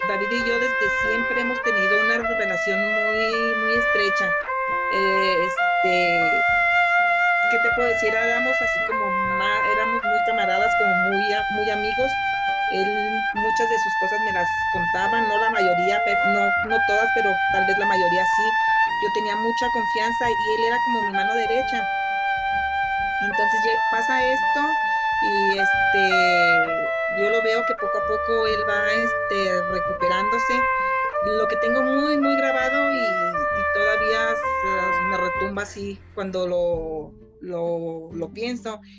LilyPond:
\new Staff \with { instrumentName = "trumpet" } { \time 4/4 \tempo 4 = 54 c''4. d''8 e''4 d''4 | c''4 f''2 e''4 | c''4 f''4 g''2 | a''2 f''4 g''4 |
a''4 ais''2 g''4~ | g''4 a''2 g''8 f''8 | e''4 d''2 c''4 | d''4 e''4 d''4 c''4 | }